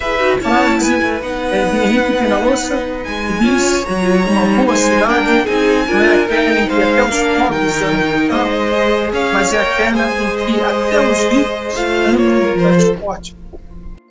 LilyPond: <<
  \new Staff \with { instrumentName = "violin" } { \time 4/4 \tempo 4 = 148 e''4 a''4 gis''4 fis''4~ | fis''2.~ fis''8 gis''8~ | gis''4. ais''2 gis''8~ | gis''8 g''4 gis''2 g''8~ |
g''8 f''2 g''4.~ | g''8 dis''2 f''4 g''8~ | g''8 gis''4 dis''2~ dis''8~ | dis''4 f''4 cis''4 c''4 | }
  \new Staff \with { instrumentName = "violin" } { \time 4/4 b'4 cis''4 b'2~ | b'1~ | b'8 cis''2. c''8~ | c''8 ais'4 gis'4 ais'4.~ |
ais'8 c''4 ais'2~ ais'8~ | ais'8 c''2 cis''4.~ | cis''8 c''2.~ c''8~ | c''2~ c''8 ais'4 a'8 | }
  \new Staff \with { instrumentName = "viola" } { \time 4/4 gis'8 fis'8 e'2 dis'4~ | dis'1~ | dis'8 f'4 fis'8 f'8 dis'4.~ | dis'8 d'4 dis'4 f'4 dis'8~ |
dis'4. d'4 dis'4.~ | dis'4. gis'2 ais'8~ | ais'8 gis'2.~ gis'8~ | gis'4 f'2. | }
  \new Staff \with { instrumentName = "cello" } { \time 4/4 e'8 dis'8 cis'4 b8 a8 b4~ | b2.~ b8 gis8~ | gis8 cis'4 fis4 g4 gis8~ | gis8 ais4 c'4 d'4 dis'8~ |
dis'8 gis4 ais4 dis4.~ | dis8 gis2 cis'4 ais8~ | ais8 gis2.~ gis8~ | gis4 a4 ais4 f4 | }
>>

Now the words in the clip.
A frase é de Henrique Penalosa e diz: Uma boa cidade não é aquela em que até os pobres andam de carro, mas é aquela em que até os ricos andam de transporte.